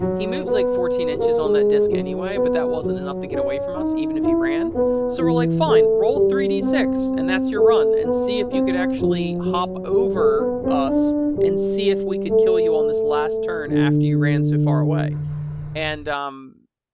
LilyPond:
\new Staff \with { instrumentName = "tuba" } { \time 4/4 \tempo 4 = 127 fis4 b4. ais8 gis4 | fis4 b4 fis4 cis'4 | dis'4 e'4 b4 e4 | a4 g4 c'2 |
a4 b4 c'4 f4 | fis4 g8 a8 b8 c'8 d'4 | g2 a2~ | a4 d2. | }